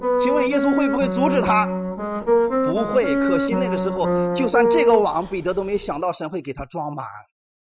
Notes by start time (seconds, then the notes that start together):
0.00 B3
0.48 C#4
1.00 F#3
1.96 G#3
2.25 A#3
2.49 C4
2.74 G#3
3.01 C#4
3.50 F#3
4.02 F3
4.51 A#3